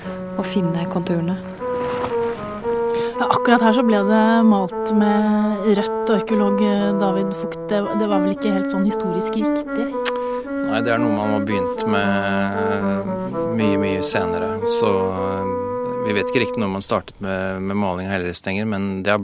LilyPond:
\new Staff \with { instrumentName = "bassoon" } { \time 4/4 \tempo 4 = 115 fis2. b4 | ais8 gis8 ais4 b2~ | b4 a4 gis4 a4 | b4 e2 e'8 d'8 |
cis'4 a4 d'8 cis'8 b4 | cis'4 d'8 cis'8 b8 a8 g4 | a8 g8 fis8 e8 d4 a4 | ais4 b2. | }